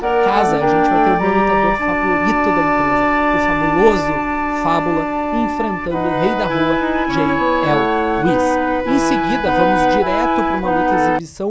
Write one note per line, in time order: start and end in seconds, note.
0.00 0.30 A#3
0.00 0.31 A#4
0.00 5.90 D5
0.00 0.59 F#5
0.32 0.59 A3
0.32 0.47 A4
0.47 0.59 C#4
0.59 0.88 A#3
0.59 1.18 D4
0.59 1.18 G5
0.89 1.18 A3
1.18 1.77 G3
1.18 1.77 G4
1.18 1.77 A#5
1.77 5.90 D4
1.77 6.47 F#4
1.77 5.90 A5
5.90 6.50 D#4
5.90 7.07 B4
5.90 6.47 F#5
6.47 8.23 E4
6.47 6.79 E4
6.47 7.64 G#5
6.79 7.07 D#4
7.07 7.36 C#4
7.07 8.26 C#5
7.37 7.66 B3
7.64 8.23 A3
7.64 8.81 F#5
8.23 8.82 B3
8.23 8.82 D#4
8.23 10.89 B4
8.83 9.43 E3
8.83 9.42 E4
8.83 9.44 G#5
9.43 10.00 B3
9.43 10.02 D#4
9.43 10.01 F#5
10.00 10.59 E4
10.00 10.61 E4
10.00 10.60 G#5
10.61 11.19 B3
10.61 11.19 D#4
10.61 11.19 F#5
10.89 11.19 A4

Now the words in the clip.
casa, a gente vai ter o meu lutador favorito da empresa, o fabuloso Fábula, enfrentando o rei da rua, J.L. Whis. Em seguida, vamos direto para uma luta exibição,